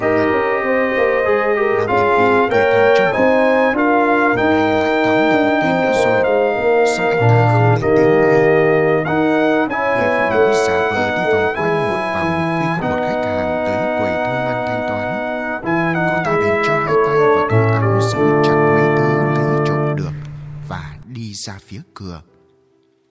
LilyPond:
<<
  \new Staff \with { instrumentName = "trumpet" } { \time 4/4 \tempo 4 = 96 dis''2. f''4 | g''4 gis''4 f''4 g''4~ | g''2 f''2~ | f''8 dis''2 fis''4 gis''8~ |
gis''8 fis''2 gis''4.~ | gis''8 fis''2.~ fis''8~ | fis''4 gis''8 fis''8 e''4 cis''4 | e''8 d''2.~ d''8 | }
  \new Staff \with { instrumentName = "horn" } { \time 4/4 ais'4 c''4. ais'8 gis'4 | cis''4 c''4 ais'2~ | ais'4 c''4. ais'4. | gis'8 g'2 ais'4 cis''8~ |
cis''4. b'2~ b'8~ | b'1~ | b'2. a'4~ | a'8 g'8 f'2. | }
  \new Staff \with { instrumentName = "trombone" } { \time 4/4 g'2 gis'8 g'8 f'4 | ais'4 dis'4 f'4 dis'4~ | dis'2.~ dis'8 d'8~ | d'8 ais2 dis'4 e'8~ |
e'4. dis'4 e'4.~ | e'8 dis'2.~ dis'8~ | dis'4 e'8 dis'8 e'4. d'8 | cis'4 a2. | }
  \new Staff \with { instrumentName = "tuba" } { \time 4/4 dis'8 cis'8 c'8 ais8 gis4 cis'8 c'8 | ais4 c'4 d'4 dis'4~ | dis'8 d'8 c'8 ais8 gis8 ais4 ais,8~ | ais,8 dis2 dis'4 cis'8 |
b8 a4 b8 a8 gis8 fis8 e8~ | e8 b2.~ b8~ | b4 e4 gis4 a4 | a,4 d2. | }
>>